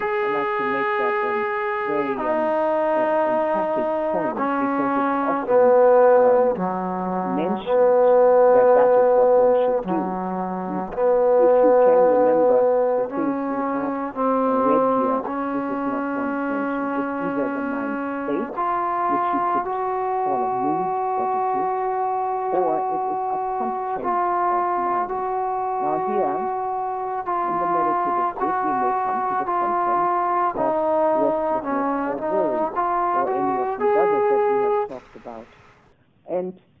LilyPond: \new Staff \with { instrumentName = "trombone" } { \time 4/4 \tempo 4 = 55 gis'2 dis'2 | cis'4 b4 fis4 b4~ | b4 fis4 b2 | cis'4 c'4 cis'2~ |
cis'4 f'4 fis'2~ | fis'2 f'4 fis'4~ | fis'4 f'4 fis'4 f'4 | dis'4 cis'8 dis'8 f'8 fis'8 gis'4 | }